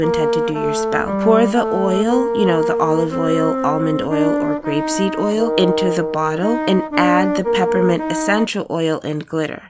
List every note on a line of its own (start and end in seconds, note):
0.01 0.53 A#3
0.53 1.04 A3
1.04 1.54 G3
1.54 2.05 A3
2.08 3.09 A#3
3.09 4.09 C4
4.09 4.60 D4
4.63 5.35 D#4
5.35 6.38 D#3
6.41 6.91 D#4
6.91 7.42 D4
7.43 7.95 A#3
7.97 8.47 D#4